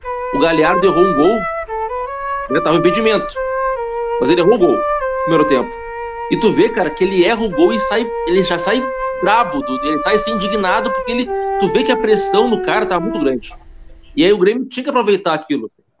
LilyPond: \new Staff \with { instrumentName = "flute" } { \time 4/4 \tempo 4 = 144 b'4. c''8 d''4 e''4 | a'8 b'8 cis''4 d''2 | c''4 ais'4. c''8 d''4 | c''4. ais'2~ ais'8~ |
ais'2 c''4 ais'4 | c''2. d''4~ | d''4. c''4 b'8 g'4 | a'4 g'4 fis'4 e'4 | }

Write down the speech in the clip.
O Galhardo errou um gol, né, tava impedimento. Mas ele errou o gol no primeiro tempo. E tu vê, cara, que ele erra o gol e sai, ele já sai brabo, do, ele sai assim, indignado, porque ele, tu vê que a pressão no cara tá muito grande. E aí o Grêmio tinha que aproveitar aquilo.